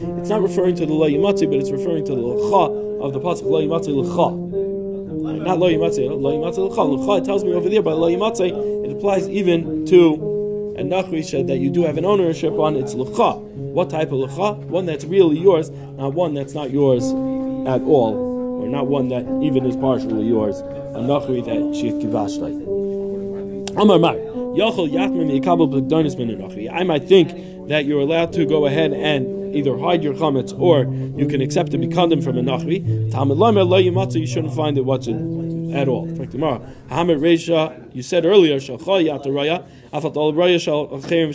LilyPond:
\new Staff \with { instrumentName = "tuba" } { \time 4/4 \tempo 4 = 53 f4 g4 gis4 g8 f8 | g8 dis8 gis8 ais8 c'8 gis8 ais8 gis8 | g8 dis8 gis8 fis8 f8 cis8 gis4 | cis2. c'4 |
b4 c'4 cis'4 d'4 | g4 a8 b8 c'4 fis4~ | fis4 g2 c8 d8 | e4 a,4 b,4 e4 | }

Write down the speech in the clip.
It's not referring to the lo but it's referring to the l'cha of the pasuk lo yimatzi l'cha. Right, not lo yimatzi, lo l'cha. L'cha it tells me over there, but lo it applies even to a nachri said that you do have an ownership on. It's l'cha. What type of l'cha? One that's really yours, not one that's not yours at all, or not one that even is partially yours, a nachri that she. Amar Mar. I might think that you're allowed to go ahead and either hide your chametz or you can accept to be condemned from a nachri. Talmud Lamer Lo Yimatzu, you shouldn't find it what's at all. In fact, tomorrow, Hamid Reisha, you said earlier, Shalcha Yataraya, Afat Al Raya Shal Cherim